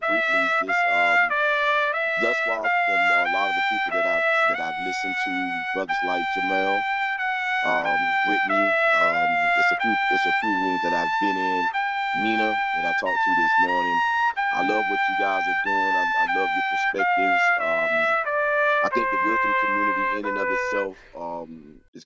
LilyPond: \new Staff \with { instrumentName = "trumpet" } { \time 4/4 \tempo 4 = 92 e''4 f''4 d''4 e''4 | f''4 g''4 e''4 fis''4~ | fis''4 g''2 fis''4 | g''4 e''4 f''4 g''4 |
a''2 g''2 | a''4 ais''4 g''2 | a''4 g''4 f''4 e''4 | d''4 c''2 b'4 | }